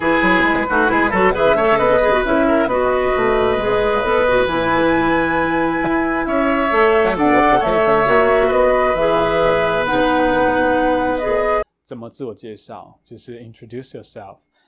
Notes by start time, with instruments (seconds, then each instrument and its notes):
0.00 bassoon E3, clarinet E4, oboe G#4, flute B4
0.22 bassoon F#3
0.43 bassoon G#3
0.69 bassoon A3, clarinet D#4, oboe F#4
0.86 bassoon G#3, clarinet E4, oboe G#4
1.10 bassoon F#3, clarinet F#4, oboe A4
1.33 bassoon E3, clarinet G#4, oboe B4, flute E5
1.55 bassoon A3, clarinet A4, oboe C#5
1.77 bassoon B3, oboe B4, flute D#5
2.01 clarinet G#4
2.12 clarinet F#4
2.24 bassoon C#4, clarinet E4, flute E5
2.47 oboe A#4
2.66 bassoon B3, clarinet F#4, oboe B4, flute D#5
3.16 bassoon A3
3.57 bassoon G#3, clarinet G#4
4.03 bassoon B3, clarinet A4
4.28 clarinet F#4
4.46 bassoon E3, clarinet E4, flute G#5
5.80 bassoon E4
6.25 bassoon C#4, oboe C#5, flute E5
6.70 bassoon A3, clarinet A4
7.16 bassoon D4, oboe D5, flute F#5
7.59 bassoon A3, oboe C#5, flute E5
8.05 bassoon A#3, clarinet F#4
8.47 bassoon B3, oboe B4, flute D#5
8.94 bassoon E3, clarinet G#4, flute E5
9.83 bassoon B3, clarinet D#4, flute F#5
11.18 clarinet G#4, flute D#5